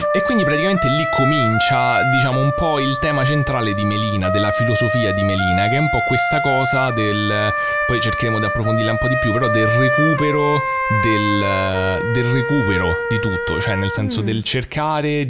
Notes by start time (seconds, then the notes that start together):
0.00 D5
0.75 E5
1.52 F5
2.30 D5
4.22 D#5
5.37 F5
6.88 D5
8.63 D#5
9.40 D5
10.17 C5
11.73 A#4